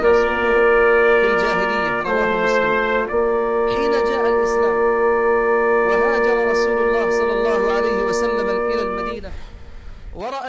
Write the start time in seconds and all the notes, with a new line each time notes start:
0.00 A#3 F4 A#4 D5
2.04 A3 C5
3.04 A#4 D5
3.10 A#3